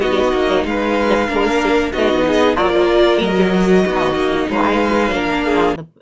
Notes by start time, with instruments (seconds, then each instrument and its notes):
0.00 cello B3, viola D#4, violin F#4 D#5
0.33 cello A#3
0.64 cello G#3, violin B4 F5
1.28 cello A#3, viola D4, violin A#4
1.92 cello B3, viola D#4, violin F#4 D#5
2.26 violin G#4
2.56 cello A#3, viola F4, violin A#4 D5
3.20 cello F#3, viola F#4, violin D#5
3.84 cello B3, viola D#4, violin F#4
4.14 cello A#3
4.49 cello G#3, violin B4 F5
5.11 cello A#3, viola D4, violin A#4
5.45 violin G#4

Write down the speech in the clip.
yesterday and pulled six feathers out of Ginger's tail before I could get in from the